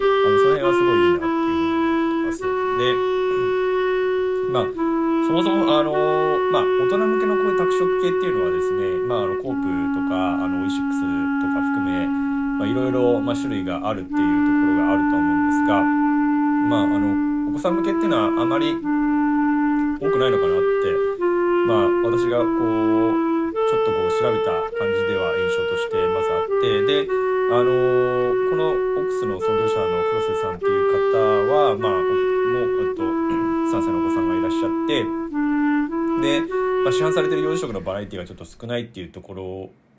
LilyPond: \new Staff \with { instrumentName = "clarinet" } { \time 4/4 \tempo 4 = 51 g'8 f'8 e'4 fis'2 | e'4 fis'2. | cis'1 | d'2. e'4 |
d'4 g'4 f'4 e'4 | a'4 ais'4 a'8 g'8 fis'4~ | fis'4 a'4 g'4 fis'4 | e'2 d'8 e'8 fis'4 | }